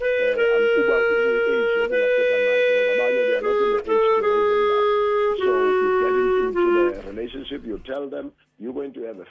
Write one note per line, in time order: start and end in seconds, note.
0.00 0.36 B4
0.36 1.90 A#4
1.90 3.41 B4
3.41 3.79 G#4
3.86 4.21 A4
4.21 5.36 G#4
5.37 6.52 F#4
6.52 6.91 F4